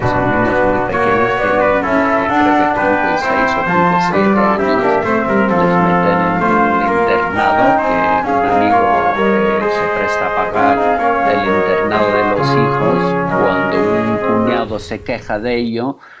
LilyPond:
<<
  \new Staff \with { instrumentName = "flute" } { \time 4/4 \tempo 4 = 131 b'2 cis''4 d''4 | e''4 fis''4 g''2 | a''4 d''4 e''2 | f''1 |
g''4 gis''4 f''2 | dis''2. f''4~ | f''4 dis''2 cis''4~ | cis''4 dis''2. | }
  \new Staff \with { instrumentName = "trumpet" } { \time 4/4 fis'2 cis''4. b'8 | a'2 b'4 c''4~ | c''4 b'8 a'8 g'4 c''8 ais'8 | a'2 c''4 ais'4~ |
ais'4 c''4 gis'4 cis''4~ | cis''4 c''2 gis'4 | cis''2 c''4 gis'4~ | gis'4 ais'4 gis'4. fis'8 | }
  \new Staff \with { instrumentName = "trombone" } { \time 4/4 d'2 fis'2 | e'4 d'2 e'4 | f'4 g'8 f'8 e'8 d'8 c'4~ | c'2 f'2 |
dis'2 cis'8 dis'8 f'4 | ais'4 gis'2 f'8 dis'8 | cis'4 ais'4 gis'8 fis'8 f'4 | cis'2. c'4 | }
  \new Staff \with { instrumentName = "double bass" } { \time 4/4 b,4 b4 ais4 b4 | cis'4 d'4 b4 c'4 | f4 g4 c'8 ais8 a8 g8 | f2 a4 ais4 |
dis'8 cis'8 c'4 cis'8 c'8 ais8 gis8 | g4 gis2 cis'8 c'8 | ais8 gis8 fis4 gis4 cis4 | f4 fis4 gis2 | }
>>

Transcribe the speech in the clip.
son niños muy pequeños, tienen eh, creo que 5 y 6 o 5 y 7 años. Les meten en un internado que un amigo eh, se presta a pagar el internado de los hijos. Cuando un cuñado se queja de ello,